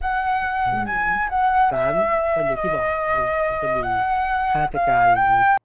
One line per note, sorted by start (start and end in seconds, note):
0.01 0.85 F#5
0.85 1.28 G#5
1.29 1.71 F#5
1.71 2.55 E5
2.55 3.82 D#5
3.82 4.68 F#5
4.74 5.15 F5
5.15 5.58 G5